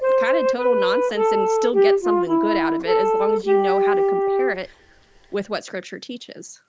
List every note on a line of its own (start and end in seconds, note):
0.00 0.55 C5
0.55 1.12 B4
1.14 1.71 A4
1.71 1.99 G4
2.00 2.25 F4
2.25 2.83 E4
2.84 3.42 A4
3.43 4.57 G4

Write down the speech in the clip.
kind of total nonsense and still get something good out of it as long as you know how to compare it with what Scripture teaches.